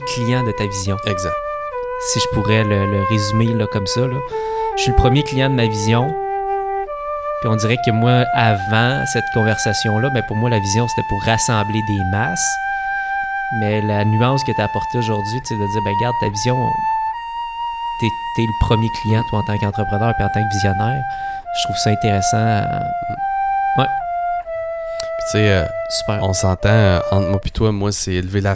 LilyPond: \new Staff \with { instrumentName = "flute" } { \time 4/4 \tempo 4 = 70 b'4 d''4 b'4 c''4 | b'4 a'8 g'8 a'4 g'4 | d''4 f''4 g''2 | a''2 g''2 |
a''2 ais''4 a''4 | ais''2. g''4~ | g''4 f''2 g''4 | f''8 e''2~ e''8 d''4 | }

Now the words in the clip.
client de ta vision. Exact. Si je pourrais le, résumer là, comme ça, là. je suis le premier client de ma vision. Puis on dirait que moi, avant cette conversation-là, ben pour moi, la vision, c'était pour rassembler des masses. Mais la nuance que tu as apportée aujourd'hui, c'est de dire, ben garde ta vision, tu es, le premier client, toi, en tant qu'entrepreneur et en tant que visionnaire. Je trouve ça intéressant. Mm. Ouais. Puis tu sais, euh, on s'entend euh, entre moi et toi, moi, c'est élever la